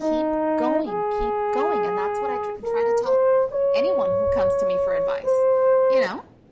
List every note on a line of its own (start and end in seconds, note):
0.00 0.85 D#4
0.85 2.59 G#4
2.62 3.04 A#4
3.04 3.48 C5
3.50 5.23 C#5
5.23 6.06 C5